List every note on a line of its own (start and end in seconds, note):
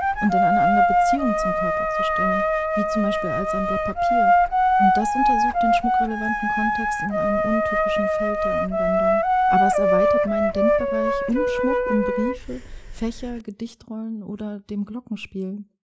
0.00 0.13 G5
0.15 0.28 G#5
0.28 1.17 F5
1.17 3.93 D#5
3.94 4.47 F5
4.49 4.99 F#5
4.99 5.51 G#5
5.53 5.80 F5
5.80 6.06 F#5
6.07 7.09 G#5
7.09 8.67 D#5
8.70 9.22 E5
9.22 9.73 F#5
9.73 10.25 D5
10.26 10.52 E5
10.53 10.78 D5
10.78 11.31 C#5
11.33 12.39 B4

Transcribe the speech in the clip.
und in eine andere Beziehung zum Körper zu stellen, wie zum Beispiel als ein Blatt Papier. Und das untersucht den schmuckrelevanten Kontext in einem untypischen Feld der Anwendung. Aber es erweitert meinen Denkbereich im Schmuck um Briefe, Fächer, Gedichtrollen oder dem Glockenspiel.